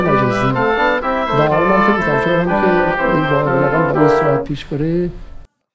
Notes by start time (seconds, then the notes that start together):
0.00 G3 G4 B4 D5
0.29 E5
0.50 A3 C4 A4 F5
0.76 B3 D4
1.01 C4 E4 G4 E5
1.25 A3 C5
1.48 F3 F4 A4 D5
1.72 G3
1.97 A3 E4 C5
2.25 F3
2.45 G3 D4 G4 B4
2.75 F3
2.97 E3 C4 C5
3.22 C3
3.44 F3 F4 A4
3.71 E3
3.93 D3 A#3 E4 G4
4.21 C#3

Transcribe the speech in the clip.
مجازی. و حالا من فکر می‌کنم فکر می‌کنم که این واقعا با این سرعت پیش بره.